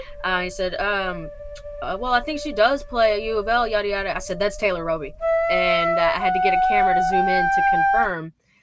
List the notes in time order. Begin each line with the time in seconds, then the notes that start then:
0.00 D5
5.19 E5
6.18 F#5
7.11 G5